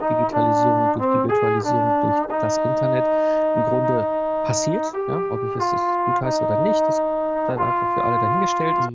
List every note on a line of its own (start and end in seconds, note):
0.00 0.32 D#4
0.32 0.98 D4
0.98 1.29 C4
1.29 1.62 G#4
1.62 2.28 D4
2.30 4.93 D#4
4.93 5.59 G4
5.59 6.23 F4
6.23 7.55 D#4
7.57 8.89 F4